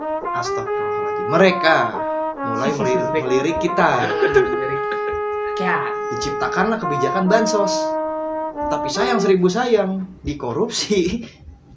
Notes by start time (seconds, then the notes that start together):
0.00 D#4
0.24 F4
0.44 G4
0.66 G#4
1.49 F4
1.96 D#4
2.36 C#4
2.80 D#4
3.26 C#4
3.47 D#4
3.67 F4
3.91 F#4
4.08 G#4
6.82 F4
7.25 D#4
8.54 D4
8.94 G4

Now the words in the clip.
Astagfirullahaladzim. Mereka mulai melirik, melirik kita. Diciptakanlah kebijakan bansos. Tapi sayang seribu sayang dikorupsi.